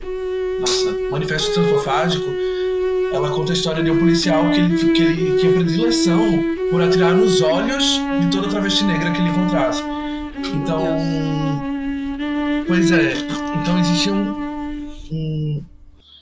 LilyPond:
\new Staff \with { instrumentName = "viola" } { \time 4/4 \tempo 4 = 128 fis'2. gis'4 | fis'1 | e'4 d'4 e'4 fis'4 | e'2 fis'2 |
cis'2 d'2~ | d'2 cis'2~ | cis'2 d'4 e'4 | d'1 | }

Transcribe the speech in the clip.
nossa, Manifesto Transfofágico. Ela conta a história de um policial que ele, que ele tinha predileção por atirar nos olhos de toda travesti negra que ele encontrasse. Então. Pois é. Então existia um, um,